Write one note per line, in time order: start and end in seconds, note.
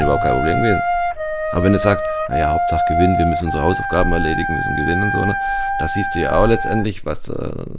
0.00 1.13 F5
1.15 2.28 D#5
2.28 3.42 F5
3.45 6.84 G5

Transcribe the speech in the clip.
überhaupt kein Problem gewesen. Aber wenn du sagst, naja, Hauptsache gewinnen, wir müssen unsere Hausaufgaben erledigen, müssen gewinnen und so, ne? Das siehst du ja auch letztendlich, was äh,